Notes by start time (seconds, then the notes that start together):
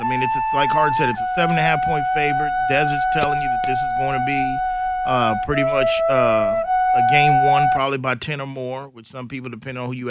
0.00 A5
1.14 F#5
5.50 E5
6.63 F#5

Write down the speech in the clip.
I mean, it's, it's like Harge said, it's a seven and a half point favorite. Desert's telling you that this is going to be uh, pretty much uh, a game won probably by ten or more, which some people, depending on who you